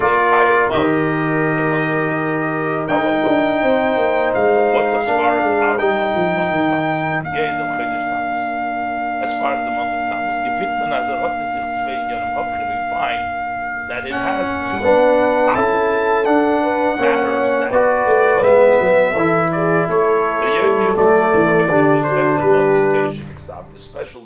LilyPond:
<<
  \new Staff \with { instrumentName = "trumpet" } { \time 4/4 \tempo 4 = 83 d''4 dis''2. | g''2 f''2 | g''2 f''2~ | f''1~ |
f''2.~ f''8 fis''8~ | fis''4. a''4 fis''4.~ | fis''8 d''4 e''4. d''8 cis''8~ | cis''4 d''4. c''8 b'4 | }
  \new Staff \with { instrumentName = "horn" } { \time 4/4 ais'1~ | ais'4 c''2 ais'4~ | ais'1~ | ais'1~ |
ais'1~ | ais'8 b'4 a'4. b'8 cis''8~ | cis''8 b'2 a'8 gis'8 a'8~ | a'2 g'8 fis'8 g'4 | }
  \new Staff \with { instrumentName = "trombone" } { \time 4/4 f'4 g'2. | dis'2. d'4 | dis'2 d'2~ | d'1~ |
d'2.~ d'8 cis'8~ | cis'8 d'4 e'4 d'4 cis'8~ | cis'8 fis'4 b4 e'4.~ | e'4 a4 d'2 | }
  \new Staff \with { instrumentName = "tuba" } { \time 4/4 ais4 dis2. | dis'8 d'8 c'8 ais8 gis4 ais8 gis8 | g8 f8 dis4 ais2~ | ais1~ |
ais1~ | ais8 b4 cis'4 d'4 ais8~ | ais8 b8 a8 gis8 fis8 e4 a8~ | a8 g8 fis8 e8 d4 g4 | }
>>